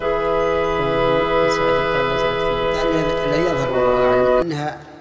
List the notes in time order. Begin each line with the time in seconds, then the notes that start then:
0.00 E3 G#4 B4 E5
3.70 B3 F#4 D#5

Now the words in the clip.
قوله عن سعد قال نزلت في الذي يظهر والله أعلم أنها